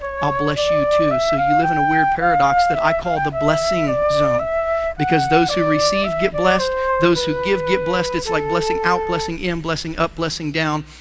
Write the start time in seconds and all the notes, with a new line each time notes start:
0.00 C#5
0.56 D5
1.10 E5
1.37 F5
1.62 G5
2.20 F5
2.73 E5
3.04 F5
3.16 G5
3.32 E5
3.86 D5
4.38 E5
4.96 F#5
5.48 D5
6.03 E5
6.33 D5
6.58 C5
7.13 B4
8.25 A4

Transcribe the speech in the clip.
I'll bless you too. So you live in a weird paradox that I call the blessing zone because those who receive get blessed, those who give get blessed. It's like blessing out, blessing in, blessing up, blessing down.